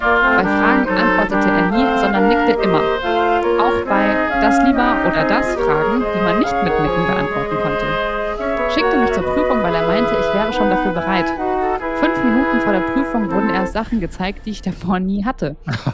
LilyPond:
<<
  \new Staff \with { instrumentName = "flute" } { \time 4/4 \tempo 4 = 140 d''8 c''8 ais'4 c''4 ais'4 | f''2 dis''4 f''4 | cis''4 dis''4 f''4 dis''4~ | dis''4 cis''4 dis''4 f''8 fis''8 |
gis''4 dis''2~ dis''8 e''8~ | e''8 fis''8. e''16 dis''4 e''4.~ | e''8 fis''4 gis''4 fis''4 b'8~ | b'2. c''4 | }
  \new Staff \with { instrumentName = "oboe" } { \time 4/4 f'4 g'4 a'4 g'4 | c''4 ais'4 c''2 | ais'4 gis'2 g'4 | gis'4 ais'4 c''4 cis''4~ |
cis''4. c''2 cis''8~ | cis''4. b'2~ b'8~ | b'2. a'8 gis'8~ | gis'2. a'4 | }
  \new Staff \with { instrumentName = "clarinet" } { \time 4/4 ais8 c'8 d'4 dis'4 d'4 | c'4 d'4 g'4 f'4~ | f'4 dis'4 cis'4 dis'4~ | dis'8. f'16 g'8 gis'2~ gis'8~ |
gis'1~ | gis'8 fis'2 gis'4.~ | gis'8 dis'4 e'4 fis'4 e'8~ | e'1 | }
  \new Staff \with { instrumentName = "bassoon" } { \time 4/4 ais8 a8 g4 fis4 g4 | a4 ais2 a4 | ais4 c'4 cis'2 | c'4 ais4 gis4 cis8 dis8 |
f8 fis8 gis2~ gis8 cis'8 | b8 ais4 b4 e4.~ | e8 b4 e'4 dis'4 e'8~ | e'2. c'4 | }
>>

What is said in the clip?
Bei Fragen antwortete er nie, sondern nickte immer. Auch bei das lieber oder das Fragen, die man nicht mit Nicken beantworten konnte. Schickte mich zur Prüfung, weil er meinte, ich wäre schon dafür bereit. Fünf Minuten vor der Prüfung wurden erst Sachen gezeigt, die ich davor nie hatte.